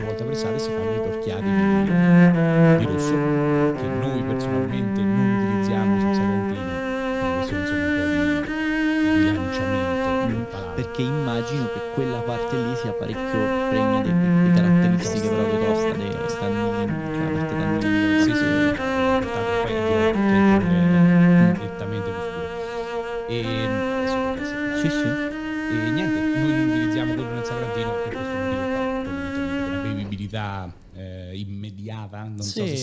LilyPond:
\new Staff \with { instrumentName = "cello" } { \time 4/4 \tempo 4 = 64 a4. g8 f8 e8 d4 | c4 g2 c'4 | d'4 dis'4 c'4 ais4~ | ais2 c'4 f4 |
a4 ais4 dis4 dis'8 d'8 | c'8 ais8 a8 g8 f4 ais4~ | ais4 c'4 d'4 dis'4~ | dis'4 ais4 c'4 cis'4 | }